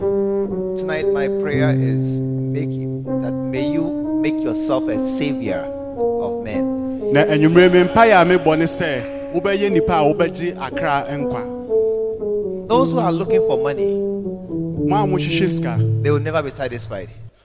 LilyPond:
\new Staff \with { instrumentName = "tuba" } { \time 4/4 \tempo 4 = 118 g4 fis4 g4 c4~ | c2 c'4 d'4 | dis'4.~ dis'16 c'4 cis'4 ais16~ | ais8. c'4 gis4 cis'4~ cis'16~ |
cis'2. a8 gis8 | fis4 cis'4 b4 a4 | gis8 fis8 e4 a4 g4 | fis8 e8 d4 e4 a,4 | }